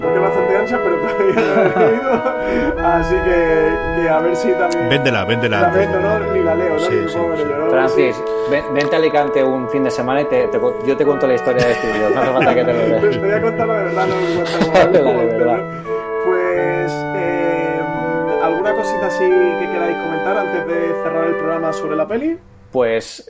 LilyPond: <<
  \new Staff \with { instrumentName = "trumpet" } { \time 4/4 \tempo 4 = 87 e''2 fis''2 | gis''2 fis''2 | gis''4 e''2 cis''4~ | cis''1 |
dis''2 e''2~ | e''2. cis''4 | fis''2~ fis''8 g''8 a''4 | g''2 d''2 | }
  \new Staff \with { instrumentName = "horn" } { \time 4/4 gis'8 a'8 b'4 cis''4 b'4~ | b'1~ | b'2. a'4~ | a'1~ |
a'2 b'2~ | b'2. a'4~ | a'2 b'4 c''4 | b'8 a'8 b'2. | }
  \new Staff \with { instrumentName = "trombone" } { \time 4/4 b4 e'2 dis'4 | e'2 dis'2 | e'8 dis'8 e'2.~ | e'1 |
fis'2 gis'2~ | gis'2. e'4 | d'1~ | d'2 g'2 | }
  \new Staff \with { instrumentName = "tuba" } { \time 4/4 e8 fis8 gis4 a4 b4 | e8 fis8 gis8 e8 b2 | e4 gis2 a4~ | a2. gis4 |
fis2 e2~ | e2. a4 | d4 d'8 cis'8 b8 a8 g8 fis8 | g1 | }
>>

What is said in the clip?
porque es bastante ancha, pero todavía no la he leído, así que, que, a ver si también... Véndela, véndela. La vendo, ¿no? Ni la leo, ¿no? Ni me pongo ello, Francis, vente a Alicante un fin de semana y te, yo te cuento la historia de este no hace falta que te lo leas. te, voy a contarlo de verdad, no lo cuento de verdad. Pues, eh, ¿alguna cosita así que queráis comentar antes de cerrar el programa sobre la peli? Pues,